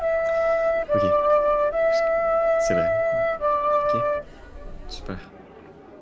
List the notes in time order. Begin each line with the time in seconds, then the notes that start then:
0.00 E5
0.88 D5
1.71 E5
3.39 D5